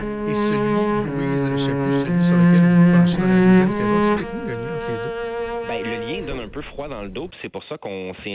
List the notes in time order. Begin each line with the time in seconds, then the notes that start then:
0.00 G#3
1.06 C#3
2.07 F3
3.17 F#3
3.67 G#3
4.20 A#3